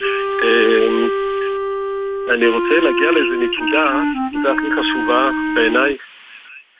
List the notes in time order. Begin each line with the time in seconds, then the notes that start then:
0.00 G4
2.40 F4
3.56 D#4
3.87 D4
4.13 C4
4.31 D4
4.44 D#4